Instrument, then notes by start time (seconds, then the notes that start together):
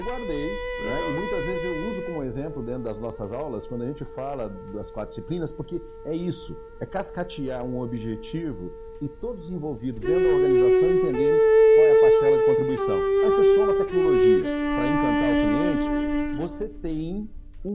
viola
0.00 B4
2.21 A4
10.03 F#4
11.13 A4
12.77 G4
13.89 F#4
14.42 D4